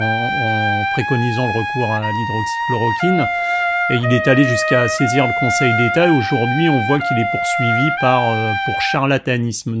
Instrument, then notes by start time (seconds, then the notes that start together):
trumpet
0.00 G5
0.99 G#5
2.02 A#5
2.99 F5
4.02 D#5
4.98 F5
5.99 G5
6.99 F5
7.97 G5